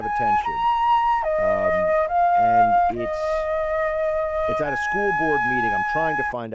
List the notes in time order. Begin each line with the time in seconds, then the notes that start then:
0.00 G#5
0.43 A#5
1.23 D#5
2.07 F5
2.95 D#5
4.62 G#5